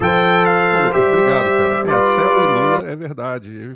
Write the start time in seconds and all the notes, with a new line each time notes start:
0.00 F3 A4 C5 G5
0.45 F5
0.91 G3 G4 E5
1.87 F4 B4 D5